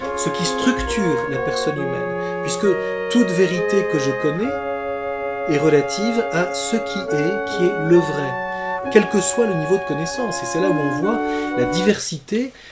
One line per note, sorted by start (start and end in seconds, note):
0.00 0.43 C#4
0.00 1.32 F4
0.00 0.85 G#4
0.00 2.62 C#5
0.43 0.87 C4
0.85 1.74 A#3
0.85 1.29 A#4
1.35 1.77 F#4
1.35 1.74 C5
1.74 2.63 F3
1.74 2.64 G#4
1.74 3.50 C#5
2.62 3.52 F#3
2.62 3.52 A#4
2.62 4.38 D#5
3.50 4.41 G#3
3.50 7.06 G#4
3.50 4.38 C5
4.41 7.04 C#4
4.41 11.02 C#5
4.41 7.07 F5
7.04 7.48 A3
7.04 7.94 C#4
7.04 7.91 F#5
7.49 7.92 G#3
7.91 8.81 F#3
7.91 10.14 F#4
7.91 8.80 A5
8.83 10.58 C#4
8.83 11.03 G#5
10.16 11.01 F4
10.58 11.90 D4
11.01 11.89 F#4
11.01 11.48 A4
11.01 11.90 F#5
11.50 11.90 B4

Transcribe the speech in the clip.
ce qui structure la personne humaine, puisque toute vérité que je connais est relative à ce qui est, qui est le vrai, quel que soit le niveau de connaissance. Et c'est là où on voit la diversité